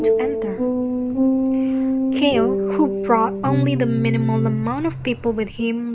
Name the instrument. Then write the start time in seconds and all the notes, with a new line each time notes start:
tuba
0.00 A3
0.57 B3
1.14 C4
2.31 G3
3.44 C3